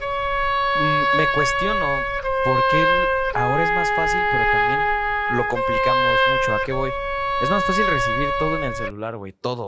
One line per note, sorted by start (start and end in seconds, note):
0.00 2.22 C#5
2.23 3.33 C5
3.33 5.55 G#4
5.55 6.66 C5
6.70 8.90 C#5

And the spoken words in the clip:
mm, me cuestiono por qué el- ahora es más fácil, pero también lo complicamos mucho. ¿A qué voy? Es más fácil recibir todo en el celular, güey, todo.